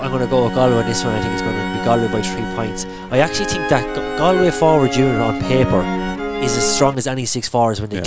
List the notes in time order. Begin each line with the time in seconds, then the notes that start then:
0.00 F#3 C#4 A#4 F#5
3.08 C4 D#4 G#4 G#5
3.87 F#5
4.65 C#4 F5
5.38 F#3 A#4 D#5
5.80 F5
5.98 F#5
6.15 G#3 G#4 F5